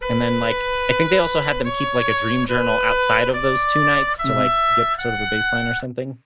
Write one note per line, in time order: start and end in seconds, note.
0.01 1.64 B4
1.64 2.47 C#5
2.48 3.32 B4
3.33 4.16 D5
4.18 4.98 E5
4.98 5.81 F#5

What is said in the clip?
And then like I think they also had them keep like a dream journal outside of those two nights to Mhm. like get sort of a baseline or something.